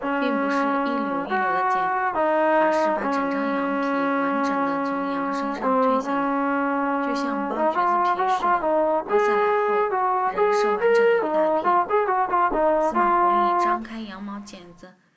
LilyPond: \new Staff \with { instrumentName = "trombone" } { \time 4/4 \tempo 4 = 139 cis'2. fis'4~ | fis'4 dis'2 cis'4~ | cis'1~ | cis'4 c'4 cis'2~ |
cis'4. dis'8 f'4 fis'8 f'8 | dis'4 gis'2 fis'4 | gis'4 ais'4 dis'4 f'8 gis'8 | fis'8 f'8 dis'4 f'2 | }